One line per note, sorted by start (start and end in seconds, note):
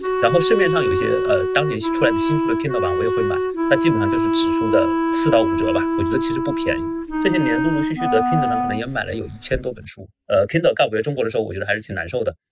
0.00 1.76 F#4
1.80 2.66 E4
2.66 3.53 F#4
3.53 7.06 E4
7.07 7.94 D#4
7.94 8.82 B3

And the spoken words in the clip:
然后市面上有一些呃当年出来的新书的 Kindle 版我也会买，那基本上就是纸书的四到五折吧，我觉得其实不便宜。这些年陆陆续续的 Kindle 上可能也买了有一千多本书，呃，Kindle 告别中国的时候，我觉得还是挺难受的。